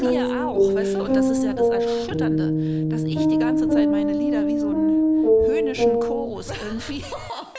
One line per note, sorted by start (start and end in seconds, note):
0.00 0.52 B3
0.54 1.06 G3
1.07 1.56 C4
1.56 2.08 A#3
2.10 3.15 D#3
3.15 3.67 D#4
3.68 4.71 D4
4.71 5.23 D#4
5.23 5.75 A3
5.77 6.30 A#3